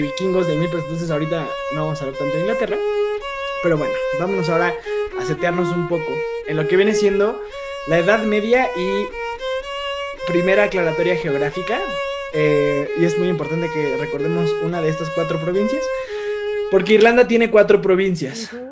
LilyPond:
\new Staff \with { instrumentName = "violin" } { \time 4/4 \tempo 4 = 112 c''2 cis''2 | c''4 gis'4 cis''4 c''4 | ais'4 gis'8 fis'8 f'4 ais'4 | gis'2 cis''2 |
b'4 ais'8 c''8 cis''4 c''4 | ais'4 gis'8 cis''4. c''4 | gis'4 ais'4. gis'4 cis''8~ | cis''4 c''4 gis'2 | }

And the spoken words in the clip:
vikingos, de mil, pero entonces ahorita no vamos a hablar tanto de Inglaterra. Pero bueno, vámonos ahora a setearnos un poco en lo que viene siendo la Edad Media y primera aclaratoria geográfica. eh, y es muy importante que recordemos una de estas cuatro provincias, porque Irlanda tiene cuatro provincias.